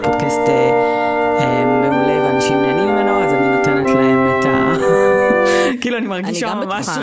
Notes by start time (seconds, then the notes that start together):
0.00 A#3 D4 A#4 F5
1.46 G#4
1.90 B3 G4 G5
2.87 F5
3.82 C4 E5
4.78 G3 B3 D5
5.27 F4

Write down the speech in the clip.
פודקאסט... Uh, מעולה ואנשים נהנים ממנו, אז אני נותנת להם את ה... כאילו אני מרגישה אני ממש בטוחה.